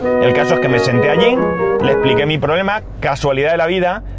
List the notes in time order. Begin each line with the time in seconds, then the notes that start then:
0.00 B3 F#4 D#5
0.68 A#3 C#4
0.90 G#3 B3 B4
1.13 F#3 A#3
1.34 F3 G#3 C#5
1.56 G3 A#3 A#4
1.80 G#3 B3 B4
1.90 C#4
2.00 D#4 G#4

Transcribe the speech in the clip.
El caso es que me senté allí, le expliqué mi problema, casualidad de la vida,